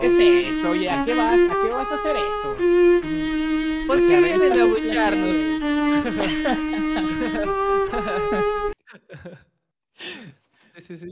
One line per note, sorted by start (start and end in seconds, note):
0.02 0.43 F4
0.43 0.86 D#4
0.87 1.07 C#4
1.07 1.28 D#4
1.28 1.49 F4
1.49 1.71 G4
1.71 2.57 G#4
2.59 3.02 F4
3.02 3.88 D#4
3.91 4.30 F4
4.30 4.51 F#4
4.52 4.73 F4
4.76 5.60 D#4
5.60 6.04 D4
6.05 7.45 D#4
7.45 7.88 G4
7.91 8.73 G#4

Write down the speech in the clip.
¿Qué es eso? Oye, ¿a qué vas? ¿A qué vas a hacer eso? ¿Por O qué vienen a bucharnos? sí, sí.